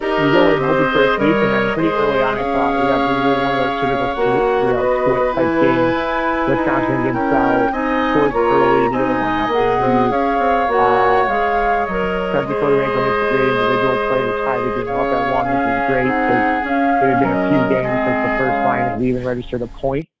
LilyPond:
<<
  \new Staff \with { instrumentName = "flute" } { \time 4/4 \tempo 4 = 101 dis''1 | f''2. fis''4 | dis''4 gis''2. | g''4 gis''4 ais''4 gis''4 |
fis''4 f''4 fis''4 f''4 | dis''1~ | dis''4 f''2 fis''4 | f''4 dis''2 f''4 | }
  \new Staff \with { instrumentName = "oboe" } { \time 4/4 ais'4 c''4 cis''4 c''4 | cis''1 | b'1 | ais'4 dis''4 cis''4 dis''4~ |
dis''4 cis''2.~ | cis''4 c''2.~ | c''4 cis''4 gis'2~ | gis'4 ais'4 gis'2 | }
  \new Staff \with { instrumentName = "clarinet" } { \time 4/4 g'4. gis'8 ais'4 gis'4~ | gis'2. fis'4~ | fis'4 e'2.~ | e'4 dis'4 f'4 dis'4 |
gis'2 fis'4 gis'4 | ais'4 gis'2.~ | gis'2 cis'4 dis'4 | cis'2 c'4 gis4 | }
  \new Staff \with { instrumentName = "bassoon" } { \time 4/4 dis'8 d'8 c'4 g4 gis4 | cis'2. ais4 | b4 e4 e'4 dis'4 | cis'4 c'4 ais4 c'8 gis8 |
ais8 c'8 cis'8 c'8 ais4 gis4 | fis4 gis2.~ | gis4 cis4 cis'4 c'4 | cis'4 fis4 gis4 cis4 | }
>>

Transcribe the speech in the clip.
you go in hoping for a sweep, and then pretty early on, I thought, yeah, this is one of those typical, you know, split type games. Wisconsin gets out, scores early to get a one nothing lead. Uh, Patrick Khodorenko makes a great individual play to tie the game up at one, which was great because it had been a few games since the first line had even registered a point,